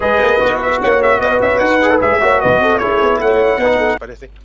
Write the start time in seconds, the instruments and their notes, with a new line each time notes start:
0.00 tuba G#3, trombone G#4, horn B4, trumpet D#5
0.21 tuba A#3
0.39 tuba B3, trombone F#4
0.61 trumpet E5
0.80 tuba A#3, horn C#5, trumpet F#5
1.02 trumpet E5
1.19 tuba B3, horn B4, trumpet D#5
1.41 tuba C#4, trumpet E5
1.58 tuba D#4, trumpet F#5
1.82 trombone G#4
1.90 trombone A4
2.01 tuba G#3, trombone G#4, trumpet E5
2.20 tuba A#3, trombone F#4, horn C#5
2.40 tuba B3, horn B4, trumpet D#5
2.59 tuba C4, horn A4
2.78 tuba C#4, trombone E4, horn G#4, trumpet C#5
3.02 tuba B3
3.20 tuba A3, horn C#5, trumpet F#5
3.57 tuba B3, horn B4
3.63 trombone D#4
3.77 horn A4